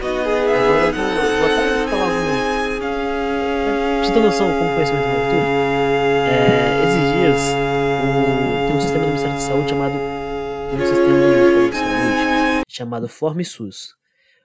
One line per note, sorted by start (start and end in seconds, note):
0.00 0.94 B3
0.00 2.80 D#4
0.00 0.24 F#4
0.00 0.47 D#5
0.24 0.94 G#4
0.47 0.92 E5
0.92 2.80 C4
0.92 1.89 A4
0.92 1.86 F#5
1.86 12.63 G#4
1.86 2.80 G#5
2.80 4.67 C#4
2.80 10.77 C#4
2.80 10.78 F5
4.67 10.76 C#3
10.77 11.71 C#4
10.77 11.71 F4
10.77 11.71 C#5
11.71 12.63 C4
11.71 12.63 D#4
11.71 12.63 G#5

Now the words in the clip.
Agora eu vou, vou até falar algum. Pra você ter noção como conhecimento é uma virtude, é, esses dias o, tem um sistema do Ministério da Saúde chamado. Tem um sistema do Ministério da Saúde chamado Forme SUS.